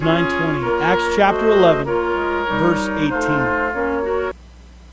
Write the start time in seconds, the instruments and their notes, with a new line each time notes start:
0.00 bassoon C#4, clarinet F4, oboe G#4, flute C#5
0.61 bassoon A#3, oboe A#4
1.23 bassoon A3, clarinet F#4, oboe C5, flute D#5
1.84 bassoon A#3, clarinet F4, oboe A#4, flute C#5
2.14 bassoon G#3
2.46 bassoon G3, clarinet D#4
3.09 bassoon A3, oboe F4, flute C5
3.72 bassoon A#3, clarinet C#4, flute C#5
4.02 clarinet F#4, oboe A#4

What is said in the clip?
920. Acts, chapter 11, verse 18.